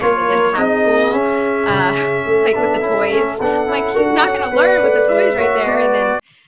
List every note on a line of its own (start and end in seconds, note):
0.00 0.57 A#3
0.00 0.53 F4
0.00 0.55 A#4
0.00 0.57 C#5
0.53 1.12 C4
0.53 1.10 D#4
0.53 2.25 G#4
0.53 1.12 D#5
1.11 2.52 C#4
1.11 1.69 C#4
1.11 3.39 E5
1.69 2.25 C#3
2.25 2.54 A3
2.25 4.54 A4
2.54 2.82 B3
2.54 2.81 D4
2.81 3.10 C#4
2.81 3.09 E4
3.10 3.38 A3
3.10 3.38 C#4
3.40 3.67 B3
3.40 3.66 D4
3.40 5.08 F#5
3.66 3.95 C#4
3.66 3.94 E4
3.94 4.23 D4
3.94 4.51 F#4
4.23 4.51 C#4
4.51 4.80 B3
4.51 5.36 B4
4.51 5.35 D5
4.81 5.08 A3
5.08 5.37 G#3
5.08 5.64 E5
5.35 5.64 A#3
5.35 6.20 F#4
5.35 5.63 C#5
5.64 6.20 B3
5.64 6.20 B4
5.64 6.20 D5